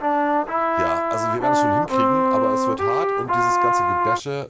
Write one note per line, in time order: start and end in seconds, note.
0.00 0.47 D4
0.47 1.40 E4
1.41 1.88 D4
1.88 2.78 C4
2.78 3.24 G4
3.28 4.19 F4